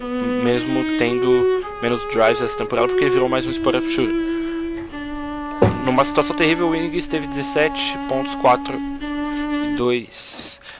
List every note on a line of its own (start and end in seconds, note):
0.00 0.52 B3
0.53 1.06 D#4
1.06 1.61 F#4
1.62 2.71 G#4
2.74 3.25 F#4
3.25 4.89 E4
4.91 7.08 D4
7.08 8.99 C#4
9.00 9.81 D4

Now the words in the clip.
mesmo tendo menos drives essa temporada, porque ele virou mais um spot-up shooter. Numa situação terrível, o Wiggins teve 17 pontos, 4 e 2,